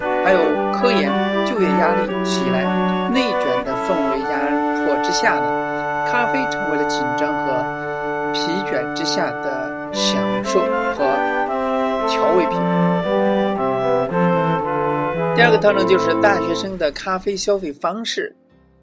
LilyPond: <<
  \new Staff \with { instrumentName = "clarinet" } { \time 4/4 \tempo 4 = 115 b'4. cis''8 d''4 a'8 b'8 | cis''2 d''4 e''4 | fis''1~ | fis''1~ |
fis''2. d''4 | e''8 f''8 g''4 e''2 | d''2 e''4 c''4 | b'2 a'2 | }
  \new Staff \with { instrumentName = "saxophone" } { \time 4/4 fis'4 g'4 fis'8 e'8 d'4 | e'4 d'4 b'4 a'4~ | a'1~ | a'1~ |
a'2. b'4 | c''4 g'2 a'4~ | a'4 g'2 a'4~ | a'4 gis'4 e'2 | }
  \new Staff \with { instrumentName = "trombone" } { \time 4/4 d'4. e'8 fis'8 g'8 a'4 | g'4 fis'2 e'4 | d'1~ | d'1~ |
d'1 | c'4 d'4 c'2~ | c'4 b4 c'8 b8 c'4 | f'4 e'8 d'8 c'2 | }
  \new Staff \with { instrumentName = "cello" } { \time 4/4 b8 a8 g2 fis8 g8 | fis2 b4 cis'4 | d'2 d2~ | d1~ |
d2. g4 | a4 b4 c'4 a4 | f4 g4 c4 f8 e8 | d4 e4 a,2 | }
>>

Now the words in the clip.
还有科研、就业压力袭来，内卷的氛围压迫之下呢，咖啡成为了紧张和疲倦之下的。享受和调味品。第二个特征就是大学生的咖啡消费方式。